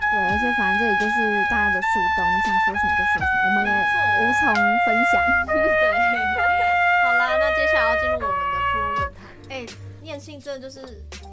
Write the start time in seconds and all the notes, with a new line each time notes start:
0.00 G#5
1.81 A5
2.73 G#5
3.20 F#5
3.64 G#5
4.54 F5
5.47 D#5
5.92 F5
6.15 F#5
6.38 F5
7.27 D#5
8.21 C#5